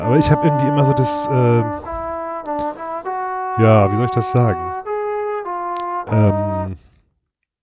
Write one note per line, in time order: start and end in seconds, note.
0.00 1.82 D4
1.85 2.44 E4
2.44 2.74 D4
2.75 3.04 E4
3.04 4.85 F#4
4.85 5.45 G#4
5.45 6.05 F4
6.10 6.68 D#4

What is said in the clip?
Aber ich habe irgendwie immer so das, äh, ja, wie soll ich das sagen? Ähm,